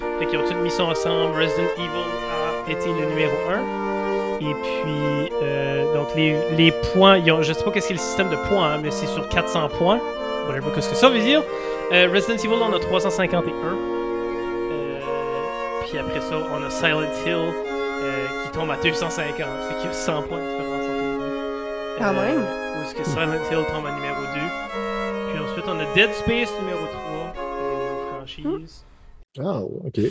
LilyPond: <<
  \new Staff \with { instrumentName = "violin" } { \time 4/4 \tempo 4 = 68 ais'4. c''8 d''4 c''4 | ais'4 c''4 d''2~ | d''8 dis''8 f''4 dis''4 d''4 | dis''8 d''8 c''2 ais'4~ |
ais'4 cis''4 dis''2 | f''4 fis''2 f''4 | dis''4 gis''4 fis''4 f''4 | e''8 dis''2~ dis''8 cis''4 | }
  \new Staff \with { instrumentName = "viola" } { \time 4/4 f'4 g'8 a'8 ais'4 a'4 | g'4 f'2.~ | f'1 | ais'2 a'4 f'4~ |
f'4 ais'2 gis'4~ | gis'4 ais'4 gis'2~ | gis'2 ais'8 c''8 cis''4~ | cis''2 c''4 gis'4 | }
  \new Staff \with { instrumentName = "trombone" } { \time 4/4 d'4 dis'4 f'4. dis'8 | d'4 c'4 ais2~ | ais4 c'4 ais8 c'8 d'8 c'8 | ais4 g'4 f'8 dis'8 cis'4~ |
cis'4 f'4 dis'2 | cis'2 dis'4 cis'4~ | cis'4 dis'4 cis'8 dis'8 f'8 cis'8 | ais'4 gis'4. fis'8 f'4 | }
  \new Staff \with { instrumentName = "bassoon" } { \time 4/4 ais4 dis4 ais,4 f4 | g4 a4 ais4 ais,4 | ais4 a4 g8 a8 ais8 a8 | g8 f8 dis4 f4 ais,4~ |
ais,4 ais4 c'2 | cis'4 ais4 c'4 cis'4~ | cis'4 c'4 ais4 gis4 | g4 gis2 cis4 | }
>>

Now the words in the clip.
fait qu'ils ont tous mis ça ensemble. Resident Evil a été le numéro 1. Et puis, euh, donc les, les points, je sais pas qu'est-ce qu'est le système de points, hein, mais c'est sur 400 points. Whatever, qu'est-ce que ça veut dire. Euh, Resident Evil, on a 351. Euh, puis après ça, on a Silent Hill qui tombe à 250. Fait qu'il y a 100 points de différence entre les deux. Quand même. Où est-ce que Silent Hill tombe à numéro 2. Puis ensuite, on a Dead Space numéro 3, euh, niveau franchise. Ah, ouais, ok.